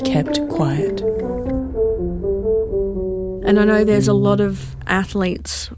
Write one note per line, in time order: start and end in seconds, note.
0.00 0.24 C4
0.26 0.50 D4
0.50 0.75 E4
0.77 1.01 G3
1.01 1.22 A3
1.22 1.44 B3
1.44 1.68 C4
1.74 1.97 A3
1.97 2.21 F3
2.22 2.42 G3
2.42 2.66 A3
2.70 2.93 G3
2.93 3.42 F#3
3.42 3.90 G3
3.90 4.39 C3